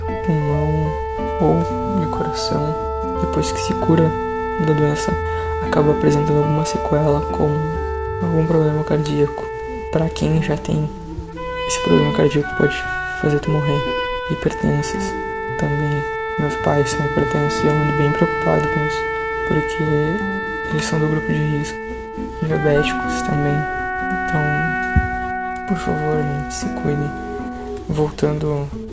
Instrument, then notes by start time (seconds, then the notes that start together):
oboe
0.00 A4
11.35 B4
12.41 F#4
13.42 B4
14.48 A4
22.49 G4
22.73 F#4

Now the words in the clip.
pulmão ou de coração, depois que se cura da doença, acaba apresentando alguma sequela, como algum problema cardíaco. Para quem já tem esse problema cardíaco, pode fazer tu morrer. Hipertensas também. Meus pais são hipertensos e eu ando bem preocupado com isso, porque eles são do grupo de risco. Diabéticos também. Então, por favor, gente, se cuidem voltando